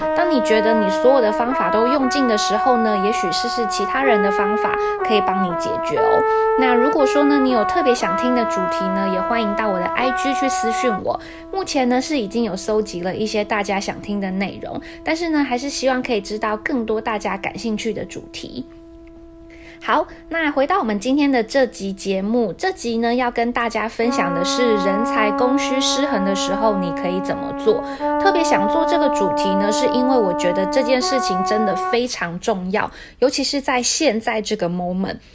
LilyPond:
\new Staff \with { instrumentName = "trombone" } { \time 4/4 \tempo 4 = 60 dis'4. e'8 fis'2 | gis'4 fis'8 e'8 a'4 gis'8 fis'8 | e'2 fis'4 e'4~ | e'1~ |
e'1~ | e'1 | cis'1 | d'2. fis'4 | }